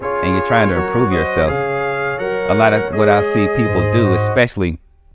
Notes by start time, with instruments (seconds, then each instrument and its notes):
0.00 tuba C#4, trombone F4, horn G#4, trumpet C#5
0.72 tuba F#3, trombone F#4, horn A#4
1.09 horn C5, trumpet D#5
1.46 tuba C#3, trombone G#4, horn C#5, trumpet F5
2.18 tuba F#3, trombone A#4, trumpet F#5
2.92 tuba G#3, trombone G#4, trumpet D#5
3.65 tuba G#2, horn C5
4.02 trombone F#4